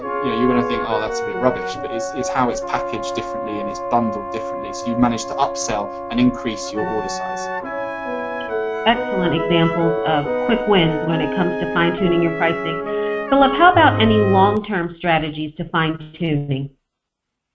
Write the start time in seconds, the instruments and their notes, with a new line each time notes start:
0.00 tuba C#4, trombone F4, horn G#4, trumpet C#5
0.45 tuba B3
0.89 tuba A#3, trombone F#4, horn A#4, trumpet F#5
1.30 tuba F#3
1.74 tuba C#4, horn C#5, trumpet G#5
2.61 trombone F4
6.75 tuba F#3, trombone F#4, trumpet A5
7.62 tuba C#4, trombone E4, trumpet G#5
8.05 tuba B3
8.48 tuba A3, trumpet F#5
8.92 tuba B3, trombone D#4, horn B4
9.34 tuba G#3, trombone E4, trumpet E5
9.79 tuba A3, horn C#5, trumpet F#5
10.23 tuba B3, trombone D#4, horn B4
10.68 horn A4
11.10 tuba C4, horn G#4, trumpet G#5
11.96 tuba E3, trombone C#4, trumpet E5
12.41 tuba F#3
12.82 tuba G#3, trumpet D#5
13.27 trumpet C#5
13.70 tuba G#2, trombone C4, trumpet D#5
14.18 horn F#4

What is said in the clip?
You know, you're going to think, oh, that's a bit rubbish. But it's, it's how it's packaged differently and it's bundled differently. So you've managed to upsell and increase your order size excellent examples of quick wins when it comes to fine tuning your pricing. Philip, how about any long-term strategies to fine-tuning?